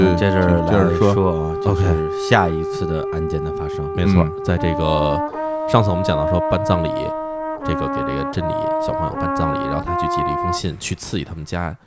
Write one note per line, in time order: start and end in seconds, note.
0.00 0.76 D4
0.76 4.55 G4
4.55 5.31 D4
5.33 7.60 D#4
7.60 8.36 C#4
8.36 9.12 D#4
9.13 9.86 C#4
9.86 10.62 F4